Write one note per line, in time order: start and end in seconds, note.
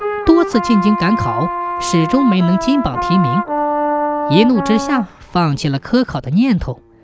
0.00 0.24 G#4
0.24 0.51 G4
0.53 2.38 F4
2.38 2.92 E4
2.94 3.47 F4
3.47 4.52 D4
4.52 5.06 C#4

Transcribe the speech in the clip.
多次进京赶考，始终没能金榜题名。一怒之下，放弃了科考的念头，